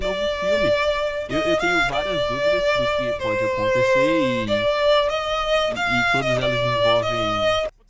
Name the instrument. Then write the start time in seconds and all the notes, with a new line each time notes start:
violin
0.01 D5
1.30 D#5
1.59 F5
1.93 D5
3.19 C5
4.47 D5
5.09 D#5
5.76 F5
6.21 D#5
6.41 D5
7.02 D#5